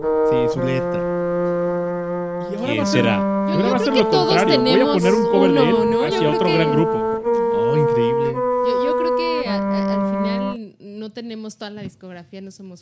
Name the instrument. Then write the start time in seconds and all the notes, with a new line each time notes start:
bassoon
0.00 D#3
0.55 F3
2.78 G3
3.86 A3
5.00 A#3
6.08 A3
7.23 A#3
8.32 B3
9.44 G3